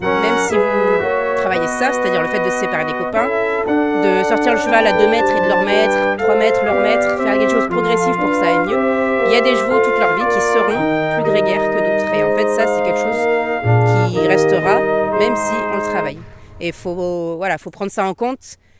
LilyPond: <<
  \new Staff \with { instrumentName = "trumpet" } { \time 4/4 \tempo 4 = 119 fis''4 e''2 dis''4~ | dis''2~ dis''16 e''4 fis''8.~ | fis''4~ fis''16 g''4 a''4 g''8.~ | g''16 f''2 e''4 f''8.~ |
f''4~ f''16 e''2 f''8.~ | f''16 d''4 g''4 dis''4.~ dis''16~ | dis''4 f''2. | dis''2 c''2 | }
  \new Staff \with { instrumentName = "horn" } { \time 4/4 ais'4 b'4 cis''4 b'4~ | b'2~ b'16 a'4.~ a'16~ | a'4~ a'16 b'4 c''4 b'8.~ | b'16 c''4 d''4 c''4 a'8.~ |
a'16 b'4 c''2~ c''8.~ | c''16 ais'2.~ ais'8. | c''2 ais'4 gis'4 | g'4 ais'4 gis'2 | }
  \new Staff \with { instrumentName = "trombone" } { \time 4/4 cis'4 gis'4 fis'2~ | fis'2~ fis'16 e'4 d'8.~ | d'1~ | d'16 a'4 g'2 f'8.~ |
f'4~ f'16 g'2 f'8.~ | f'4~ f'16 dis'2~ dis'8.~ | dis'2. d'4 | ais4 dis'2. | }
  \new Staff \with { instrumentName = "tuba" } { \time 4/4 fis4 gis4 ais4 b4~ | b2~ b16 cis'4 d'8.~ | d'8. cis'8 b8 a8 g8 fis8 g8.~ | g16 a4 b4 c'4 f8.~ |
f16 d'4 c'4 ais4 a8.~ | a16 ais4 dis4 g4.~ g16 | gis2 ais4 ais,4 | dis4 g4 gis2 | }
>>